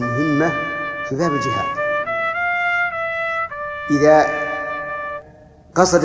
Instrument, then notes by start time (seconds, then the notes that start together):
trumpet
0.00 D5
1.19 C#5
1.75 D5
2.05 E5
2.34 F5
2.91 E5
3.50 D5